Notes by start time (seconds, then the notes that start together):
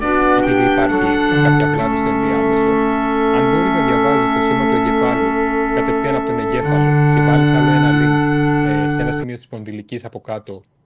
0.00 B3 D4 F#4 D5
0.42 G4 G5
0.88 F#3 A4 F#5
1.32 D3
1.76 A3 C#4 E5
6.62 D3 D4 F#5